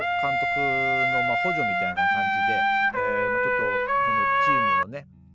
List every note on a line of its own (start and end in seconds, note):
0.00 1.94 F5
1.96 2.93 G5
2.93 3.87 B4
3.87 4.83 C#5